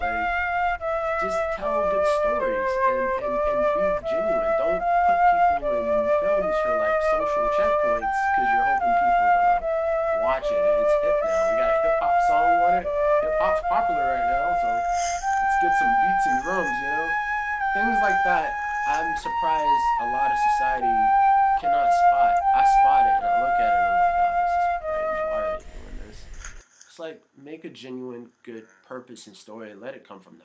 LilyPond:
\new Staff \with { instrumentName = "flute" } { \time 4/4 \tempo 4 = 75 f''4 e''4 d''4 c''4 | d''4 e''4 f''4 d''4 | dis''4 d''4 g''4 f''4 | e''4 d''4 e''4 f''4 |
d''8 dis''8 f''2 g''4~ | g''8 gis''4. g''4 gis''4 | ais''4 gis''4 g''4 f''4 | g''4 f''2 dis''4 | }